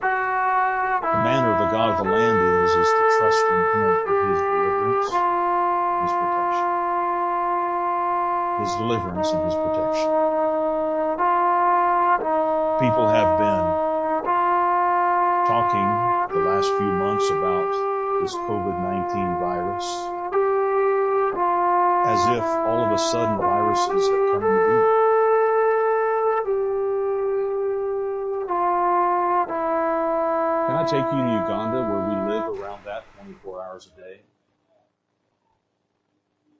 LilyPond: \new Staff \with { instrumentName = "trombone" } { \time 4/4 \tempo 4 = 59 fis'4 e'4 a'2 | g'4 f'2.~ | f'4 dis'2 f'4 | dis'2 f'2 |
g'2 f'2 | g'4 f'4 e'4 f'8 g'8 | a'2 g'2 | f'4 e'2. | }